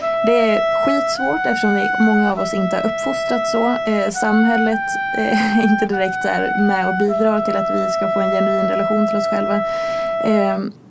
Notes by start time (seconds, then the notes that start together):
0.00 E5
1.16 F#5
2.35 E5
4.13 F#5
4.70 G5
5.90 F#5
7.07 E5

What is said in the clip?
det är skitsvårt eftersom vi, många av oss inte har uppfostrat så. Eh, samhället eh, är inte direkt är med och bidrar till att vi ska få en genuin relation till oss själva. Eh,